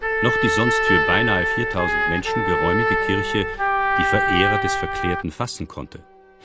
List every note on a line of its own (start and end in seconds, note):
0.01 1.76 A4
1.76 2.21 G#4
2.24 3.57 A4
3.57 5.23 G4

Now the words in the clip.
noch die sonst für beinahe 4000 Menschen geräumige Kirche die Verehrer des Verklärten fassen konnte.